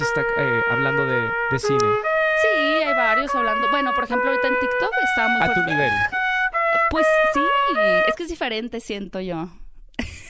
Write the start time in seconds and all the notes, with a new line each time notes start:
0.00 A#4
1.63 G#4
2.03 D#5
2.85 E5
3.27 C#5
4.10 B4
4.91 F#5
5.68 G#5
6.11 F#5
6.53 E5
6.95 D#5
7.34 C#5
7.75 D#5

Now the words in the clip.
está eh, hablando de, de cine? Sí, hay varios hablando. Bueno, por ejemplo, ahorita en TikTok está muy A fuerte. tu nivel. Pues sí, es que es diferente, siento yo.